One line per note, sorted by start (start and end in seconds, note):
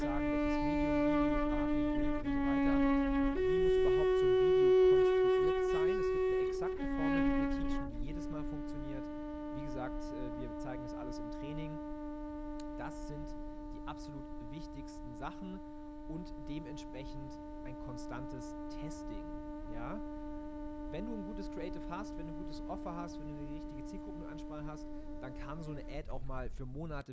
0.00 2.23 D4
2.23 3.35 C#4
3.35 6.75 F#4
6.77 7.88 C#4
7.88 25.99 D4